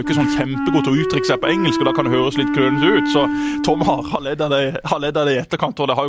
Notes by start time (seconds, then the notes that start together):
0.00 D4
0.48 C#4
0.92 F#4
1.39 E4
2.29 D4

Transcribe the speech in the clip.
jo ikke sånn kjempegod til å uttrykke seg på engelsk, og da kan det høres litt klønete ut. Så Tom har, har ledd av det, har ledd av det i etterkant, og det har